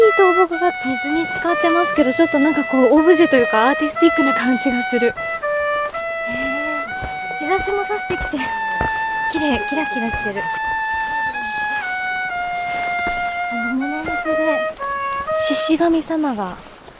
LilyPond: \new Staff \with { instrumentName = "trumpet" } { \time 4/4 \tempo 4 = 122 e''4 fis''2 d''4 | e''2 dis''2 | e''4 fis''4. e''8 d''4 | e''2 fis''2~ |
fis''4 a''2 gis''4~ | gis''4 a''2 gis''4 | fis''4 f''2. | fis''8 f''8 dis''4 cis''4 dis''4 | }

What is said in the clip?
倒木が水に浸かってますけどちょっとなんかこうオブジェというかアーティスティックな感じがする。へえ日差しも差してきて綺麗キラキラしてる。あのもののけで獅子神様が